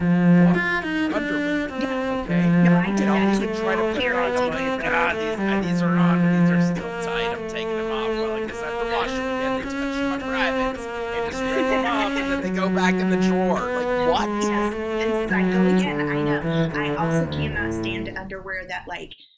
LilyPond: \new Staff \with { instrumentName = "cello" } { \time 4/4 \tempo 4 = 106 f4 f'8 dis'8 d'4 c'4 | f4 g4 a4 b4 | c'8 b8 a8 g8 f2 | ais4 a2 ais4 |
c'4 cis'4 c'4 ais4 | c'4 cis'4 fis2 | b4 gis4 a4 fis4 | d4 e8 d8 e8 d,8 a,4 | }